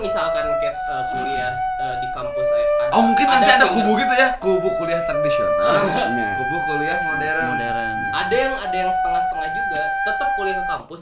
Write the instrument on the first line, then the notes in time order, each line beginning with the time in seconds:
flute
0.00 E5
0.71 F#5
2.20 D5
2.90 G5
3.63 F#5
4.40 E5
5.12 D5
5.86 G5
8.61 F#5
9.32 G5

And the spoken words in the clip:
misalkan ke, eh, kuliah eh, di kampus eh, ada Oh mungkin nanti ada kubu gitu ya, kubu kuliah tradisional, Iya. kubu kuliah modern. modern. ada yang ada yang setengah-setengah juga tetap kuliah ke kampus